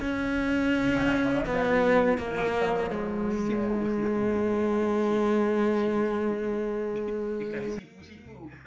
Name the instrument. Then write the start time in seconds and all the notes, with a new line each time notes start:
cello
0.00 C#4
1.46 B3
2.18 A#3
2.90 G#3